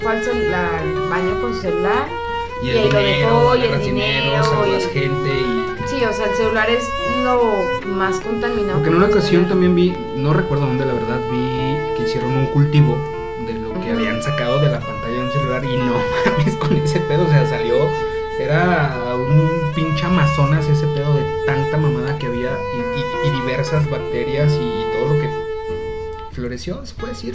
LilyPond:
\new Staff \with { instrumentName = "violin" } { \time 4/4 \tempo 4 = 73 gis'4 fis'4 gis'8 ais'8 b'4~ | b'4 ais'4 fis'4 b'4 | cis''4 b'8 fis'8 gis'2 | a'1~ |
a'4 d''4 cis''4 b'4 | a'2. b'4 | cis''4 a'2 b'4~ | b'4 a'2. | }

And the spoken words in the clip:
fue al, al baño con su celular. Y Y el ahí lo dinero, dejó, y el dinero, dinero, saludas y- gente y... Sí, o sea, el celular es lo más contaminado. Porque que en una ocasión tener. también vi, no recuerdo dónde la verdad, vi que hicieron un cultivo de lo que Ujú. habían sacado de la pantalla de un celular y no mames con ese pedo, o sea, salió, era un pinche amazonas ese pedo de tanta mamada que había y, y- y diversas bacterias y, todo lo que floreció, se puede decir.